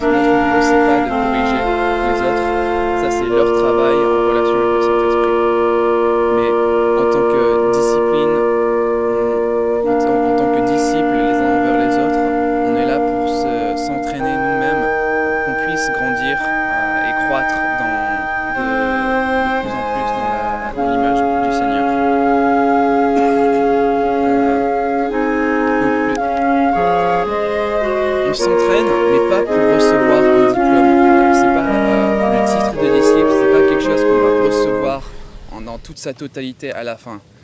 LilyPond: <<
  \new Staff \with { instrumentName = "flute" } { \time 4/4 \tempo 4 = 55 f''2. d''4~ | d''1~ | d''4 f''2.~ | f''4 g''2.~ |
g''2 gis''4 f''4~ | f''2. gis''4 | f''4 dis''4 cis''4 dis''4 | f''4 dis''4 cis''4 c''4 | }
  \new Staff \with { instrumentName = "viola" } { \time 4/4 ais'4 c''2 ais'4~ | ais'1~ | ais'1~ | ais'1~ |
ais'4 c''2 gis'4~ | gis'1~ | gis'8 cis''8 c''4 ais'4 gis'8 fis'8 | f'4 ais'4 gis'8 g'8 gis'4 | }
  \new Staff \with { instrumentName = "clarinet" } { \time 4/4 d'4 c'8 f'2~ f'8~ | f'1~ | f'4 d'2.~ | d'4 dis'2.~ |
dis'2. cis'4~ | cis'2. dis'4 | cis'8 gis'4 fis'8 f'4 dis'4 | cis'4. ais8 dis'2 | }
  \new Staff \with { instrumentName = "bassoon" } { \time 4/4 ais4 a2 ais4~ | ais1~ | ais1~ | ais4 dis2 dis'4~ |
dis'4 c'4 gis4 cis4~ | cis2 cis'4 c'4 | cis'8 f8 gis4 ais4 c'4 | cis'4 g4 dis4 gis4 | }
>>